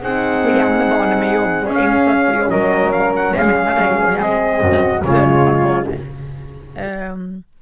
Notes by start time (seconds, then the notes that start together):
0.00 C4 D#4 G#4 F#5
1.65 C#4
1.73 F5
2.49 F#3 A#4 D#5
2.91 F5
3.15 F#5
3.36 G#3 G#4 F5
3.77 F#3
4.17 G#3 C4 D#5
4.60 F#2 F#4
5.03 C#3 G#3 F4 C#5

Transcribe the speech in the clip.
på hjemmebane med jobb, og innsats på jobb med hjemmebane. Det mener jeg jo helt Ja. dønn alvorlig. Um,